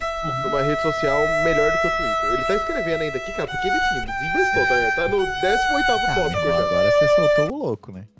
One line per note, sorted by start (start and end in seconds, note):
0.00 3.46 E5
3.47 4.05 F#5
4.07 5.18 G5
5.18 6.33 F#5
6.33 7.48 D5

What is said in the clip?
Uhum. pra uma rede social melhor do que o Twitter. Ele tá escrevendo ainda aqui, cara, porque ele sim, desembestou, tá? Tá no 18 Ah, tópico irmão, já. agora você soltou o louco, né?